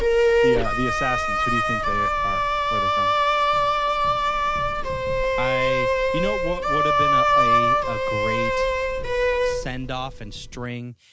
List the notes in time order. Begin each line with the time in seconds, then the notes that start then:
0.00 A#4
0.64 D#5
1.83 D5
4.84 C5
6.62 D5
7.82 C5
9.03 B4